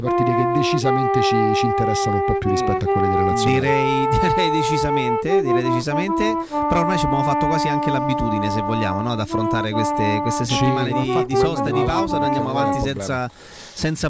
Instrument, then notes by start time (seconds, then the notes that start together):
saxophone
0.03 F4
0.81 G4
2.40 F#4
2.81 G4
3.63 A4
5.24 G4
5.42 F4
5.61 E4
5.87 D4
6.04 E4
6.47 D4
9.27 E4
9.68 D4
10.46 C#4
10.87 D4
11.05 F#4
11.29 G4
11.50 C#4
11.68 F#4
11.89 E4
12.06 D4
12.49 C#4